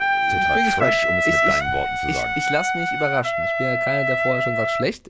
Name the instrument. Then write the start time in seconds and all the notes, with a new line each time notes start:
trumpet
0.00 G5
0.80 E5
1.60 F#5
3.24 E5